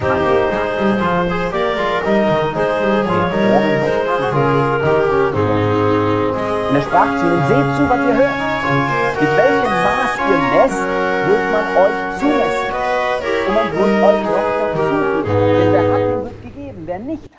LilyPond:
<<
  \new Staff \with { instrumentName = "clarinet" } { \time 4/4 \tempo 4 = 118 c''2. d''4 | dis''4 c''4 cis''4. c''8~ | c''8 ais'2 gis'4.~ | gis'8 dis''4 f''2~ f''8 |
gis''2 fis''4 gis''4~ | gis''8 ais''8 fis''2. | cis''4 dis''4 cis''4 dis''4 | b'4 ais'4 gis'2 | }
  \new Staff \with { instrumentName = "viola" } { \time 4/4 g'4 gis'4. c''8 ais'4~ | ais'4 gis'4. ais'4. | gis'4. g'4 dis'4.~ | dis'8 gis'2.~ gis'8 |
cis''4. c''8 ais'4 dis''4 | cis''4 ais'2. | cis''4 b'4 ais'8 gis'8 ais'4 | gis'4 g'4 dis'2 | }
  \new Staff \with { instrumentName = "trombone" } { \time 4/4 dis'2 f'8 gis'8 g'8 f'8 | dis'2 f'8 dis'4. | f'16 fis'16 f'4 dis'8 cis'8 c'4.~ | c'4. cis'2~ cis'8~ |
cis'8 dis'8 f'4 fis'2 | f'4 cis'2. | fis'2 g'8 gis'8 dis'4~ | dis'4. cis'8 b2 | }
  \new Staff \with { instrumentName = "double bass" } { \time 4/4 c'8 ais8 gis8 g8 f4 ais8 gis8 | g8 dis8 gis8 g8 f8 g4 gis8~ | gis8 cis4 dis4 gis,4.~ | gis,8 gis4 cis'4 cis4 cis'8~ |
cis'4 cis8 ais8 dis'8 cis'8 b4 | cis'4 fis2. | ais4 b4 e'4 g4 | gis4 dis4 gis,2 | }
>>